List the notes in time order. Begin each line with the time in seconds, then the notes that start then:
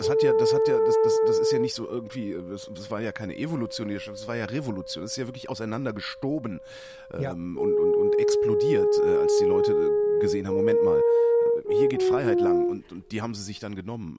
0.00 A4
1.72 C5
7.55 G#4
10.47 A#4
11.65 G#4
11.93 F#4
12.21 F4